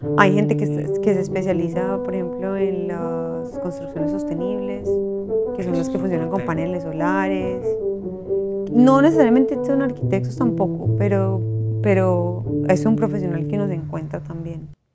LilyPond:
\new Staff \with { instrumentName = "tuba" } { \time 4/4 \tempo 4 = 140 d2 g4 fis8 e8 | b2 g4 b4~ | b16 cis'4 d'4 b4 g8.~ | g16 a8 b8 c'4 b4 cis'8.~ |
cis'16 d'4 b8 a8 g8 fis8 g8.~ | g16 d4 a4 b4 b,8.~ | b,16 e4 a,2~ a,8.~ | a,4 d2. | }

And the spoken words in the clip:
Hay gente que, que se especializa, por ejemplo, en las construcciones sostenibles, que son los que funcionan con paneles solares. ujú, No necesariamente son arquitectos tampoco, pero, pero es un profesional que uno se encuentra también.